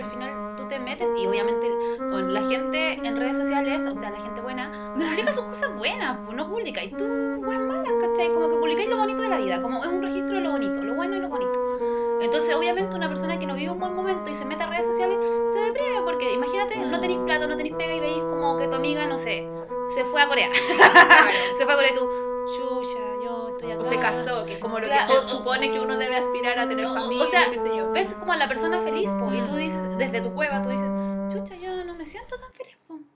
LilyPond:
\new Staff \with { instrumentName = "bassoon" } { \time 4/4 \tempo 4 = 61 gis4 ais4 c'4 cis'4 | gis2. cis'8 c'8 | ais4 c'4 cis'4. b8 | ais4 fis4 gis4 ais4 |
b4 b,4 e2 | b1 | e4 gis4 a8 b8 c'8 b8 | a8 gis8 a8 g8 fis4 g4 | }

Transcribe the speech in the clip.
al final tú te metes y obviamente bueno, la gente en redes sociales, o sea, la gente buena, publica sus cosas buenas, pues no publica. Y tú, pues malas, ¿cachai? Como que publicáis lo bonito de la vida, como es un registro de lo bonito, lo bueno y lo bonito. Entonces, obviamente, una persona que no vive un buen momento y se mete a redes sociales se deprime, porque imagínate, no Mm. tenéis plata, no tenéis pega y veis como que tu amiga, no sé, se fue a Corea. Claro. se fue a Corea y tú, Chucha, yo estoy acá. O se casó, que es como lo Claro, que se o- o- supone que uno debe aspirar a tener o- o familia, sea, qué sé yo. ves como a la persona feliz, po, y tú Mm. dices, desde tu cueva, tú dices, chucha, yo no me siento tan feliz, po.